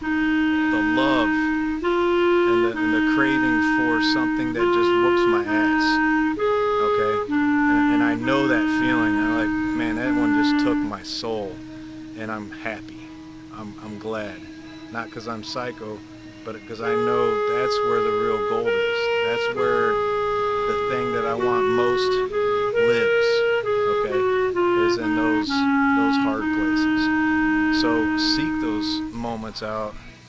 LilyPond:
\new Staff \with { instrumentName = "clarinet" } { \time 4/4 \tempo 4 = 66 dis'2 f'4 dis'4~ | dis'4 f'4 dis'4 gis'4 | d'4 dis'2 d'4 | dis'1~ |
dis'2~ dis'8 gis'4.~ | gis'8 ais'4 gis'2 fis'8~ | fis'8 gis'8 ais'4 gis'8 fis'8 f'8 dis'8 | cis'4 dis'2. | }